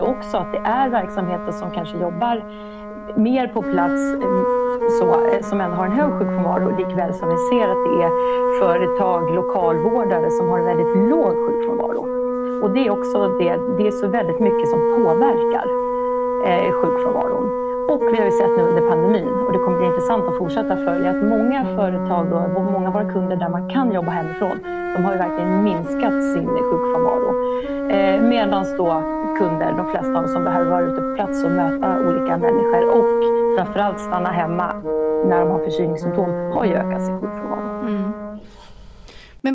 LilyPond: \new Staff \with { instrumentName = "bassoon" } { \time 4/4 \tempo 4 = 50 gis2. cis'8 b8 | ais8 gis8 fis4 b2 | ais2 b2 | ais4 b2 ais4 |
b4 cis'4 fis2 | fis'8 f'8 dis'8 cis'8 b4 cis'4 | dis'4 c'4 cis'8 c'8 ais4 | gis4 dis4 f8 fis8 gis4 | }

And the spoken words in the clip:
också att det är verksamheter som kanske jobbar mer på plats eh, så, eh, som ändå har en hög sjukfrånvaro likväl som vi ser att det är företag, lokalvårdare som har en väldigt låg sjukfrånvaro. Och det är också det, det är så väldigt mycket som påverkar eh, sjukfrånvaron. Och vi har ju sett nu under pandemin, och det kommer bli intressant att fortsätta följa, att många företag och många av våra kunder där man kan jobba hemifrån, de har ju verkligen minskat sin sjukfrånvaro. Eh, Medan då kunder, de flesta av dem som behöver vara ute på plats och möta olika människor och framförallt stanna hemma när de har förkylningssymptom, har ju ökat sin sjukfrånvaro. Mm. Men